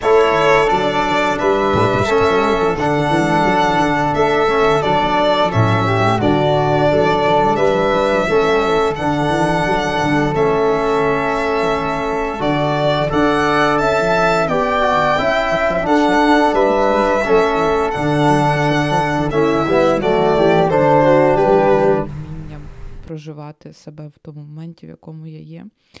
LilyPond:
<<
  \new Staff \with { instrumentName = "violin" } { \time 4/4 \tempo 4 = 87 cis''4 d''4 e''2 | fis''2 e''4 d''4 | e''4 d''2 e''4~ | e''4 fis''2 e''4~ |
e''2 d''4 fis''4 | a''4 g''2 fis''4 | e''2 fis''2 | e''4 d''4 c''4 b'4 | }
  \new Staff \with { instrumentName = "flute" } { \time 4/4 a'2 b'4 a'4~ | a'1~ | a'8 g'8 fis'4 a'4 b'4 | a'1~ |
a'2. d''4 | e''4 d''4 e''4 a'4 | b'4 a'2. | e'4 fis'8 g'8 a'8 fis'8 g'4 | }
  \new Staff \with { instrumentName = "trombone" } { \time 4/4 e'4 d'2 cis'4 | d'2~ d'8 cis'8 d'4 | cis'4 d'2. | cis'4 d'2 cis'4~ |
cis'2 fis'4 a'4~ | a'4 g'8 fis'8 e'4 d'4~ | d'4 cis'4 d'2 | cis'8 b8 a4 d'2 | }
  \new Staff \with { instrumentName = "tuba" } { \time 4/4 a4 fis4 g4 a4 | d8 e8 fis8 d8 a4 fis4 | a,4 d4 fis4 g4 | a4 d8 e8 fis8 d8 a4~ |
a2 d4 d'4 | cis'4 b4 cis'4 d'4 | g4 a4 d2 | a8 g8 fis8 e8 d4 g4 | }
>>